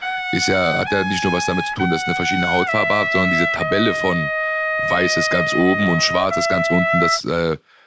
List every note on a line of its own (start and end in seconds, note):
0.01 0.85 F#5
0.85 1.75 G#5
1.79 2.67 F#5
2.67 3.57 E5
3.59 6.27 D#5
6.29 7.19 E5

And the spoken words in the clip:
ist ja, hat ja nicht nur was damit zu tun, dass eine verschiedene Hautfarbe habt, sondern diese Tabelle von weiß ist ganz oben und schwarz ist ganz unten, das, äh,